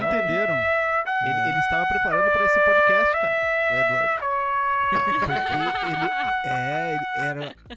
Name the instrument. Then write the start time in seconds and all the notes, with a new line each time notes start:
trumpet
0.00 E5
1.05 F#5
2.11 D5
3.13 E5
4.21 C#5
5.28 F#5